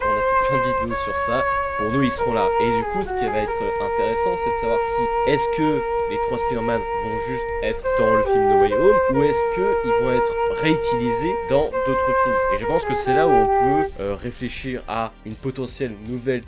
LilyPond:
\new Staff \with { instrumentName = "flute" } { \time 4/4 \tempo 4 = 138 c''2 cis''2~ | cis''4 ais'4. gis'8 fis'8 gis'8 | ais'1~ | ais'1~ |
ais'2 c''4 g'4 | c''4 ais'2.~ | ais'2. c''4~ | c''4 ais'8 gis'8 g'2 | }